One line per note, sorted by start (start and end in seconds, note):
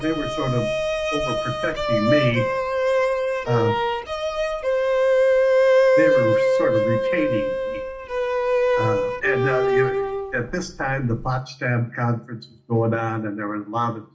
0.00 1.73 D#5
1.76 2.33 D5
2.33 3.45 C5
3.45 4.02 A#4
4.06 4.63 D#5
4.63 8.08 C5
8.08 9.21 B4
9.21 10.36 G4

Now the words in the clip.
They were sort of overprotecting me. Uh, they were sort of retaining me. Uh, and uh, you know, at this time, the Potsdam Conference was going on, and there was a lot of